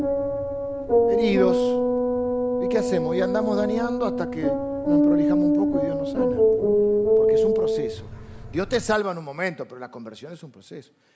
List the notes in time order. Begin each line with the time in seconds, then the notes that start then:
0.00 C#4
0.89 A#3
1.32 B3
4.42 C#4
4.84 D4
5.71 C#4
6.16 B3
6.36 A3
6.61 G#3
7.04 A3